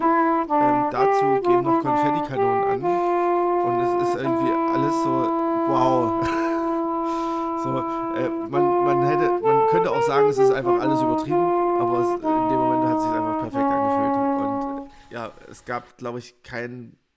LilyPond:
\new Staff \with { instrumentName = "saxophone" } { \time 4/4 \tempo 4 = 129 e'4 d'4 g'4 f'8 e'8 | d'4 g'4 f'2~ | f'4 e'2.~ | e'1~ |
e'2~ e'16 f'4.~ f'16~ | f'16 a'4 ais'8 gis'8 g'8 f'8 dis'8.~ | dis'16 f'2 dis'4.~ dis'16~ | dis'4 cis'2. | }